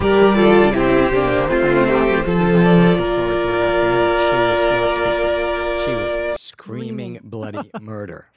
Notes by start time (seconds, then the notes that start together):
0.00 G3 G4 A#4 D5
0.35 F4 A4
0.73 C4 E4 G4 C5
1.14 A#3 D4
1.48 A3 C4 F4
1.87 G4
2.25 F3 F4 A4
2.63 D5
2.98 A#3 A#4